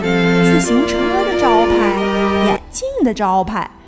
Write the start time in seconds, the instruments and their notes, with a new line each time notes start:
0.00 cello F3, viola C4, violin A4 F5
0.63 cello A#3, viola A#3, violin F4 D5
1.30 viola F4, violin A#4
1.64 cello G#3
1.94 cello G3, viola G4, violin D#5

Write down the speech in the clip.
自行车的招牌、眼镜的招牌，